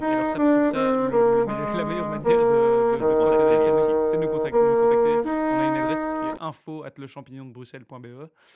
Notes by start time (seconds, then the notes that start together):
0.00 D#4
0.36 D4
0.73 C4
1.11 A#3
1.45 G#3
2.23 A#3
2.99 D#3
4.51 A#3
5.23 D#4